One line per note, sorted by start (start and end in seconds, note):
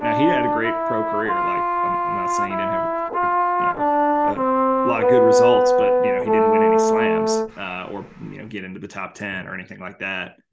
0.00 0.62 D4
0.62 1.24 E4
1.27 2.49 F4
2.49 3.11 E4
3.13 3.76 F4
3.76 4.35 D4
4.35 4.97 C4
4.99 6.24 B3
6.24 7.49 A3